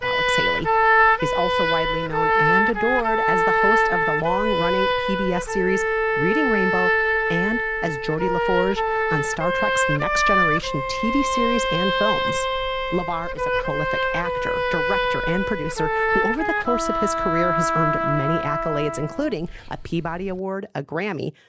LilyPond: \new Staff \with { instrumentName = "oboe" } { \time 4/4 \tempo 4 = 99 b'4 a'4 b'4. a'8~ | a'8 gis'8 a'2 b'4~ | b'4 a'2.~ | a'4. ais'4 a'4 c''8~ |
c''8 d''4 c''2~ c''8~ | c''2 b'8 c''4 b'8~ | b'2 a'4 gis'8 e'8~ | e'1 | }